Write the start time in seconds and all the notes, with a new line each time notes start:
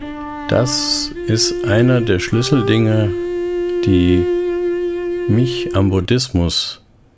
0.00 D4
1.14 F4
2.31 G4
2.88 F4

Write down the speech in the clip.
das ist einer der Schlüsseldinge, die mich am Buddhismus